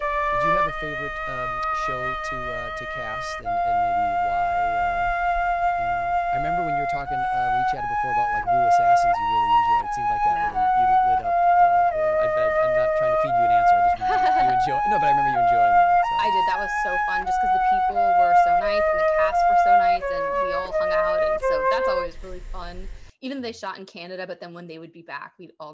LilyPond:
\new Staff \with { instrumentName = "flute" } { \time 4/4 \tempo 4 = 87 d''4 dis''2.~ | dis''4 f''2.~ | f''2~ f''16 fis''4 gis''8.~ | gis''16 f''4 ais''4 gis''4 fis''8.~ |
fis''16 f''4 dis''2 f''8.~ | f''16 fis''4 gis''4 f''4 ais''8. | gis''4 fis''4 f''4 dis''4 | f''4 cis''4 dis''4 c''4 | }